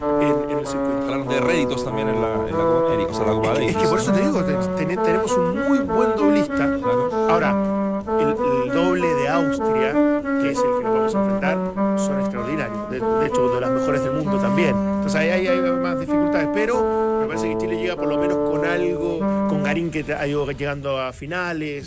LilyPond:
\new Staff \with { instrumentName = "bassoon" } { \time 4/4 \tempo 4 = 97 d4 cis4 b,4 a,4 | e4 a,4 a8 g8 fis4 | a8 b8 cis'8 a8 d'8 cis'8 b8 a8 | g4 a8 b8 cis'8 b8 cis'8 a8 |
d'8 cis'8 b8 a8 g8 fis8 g4 | gis4 a8 b8 c'4 g4~ | g4 c'4 d'4 a4 | a,4 d2 g4 | }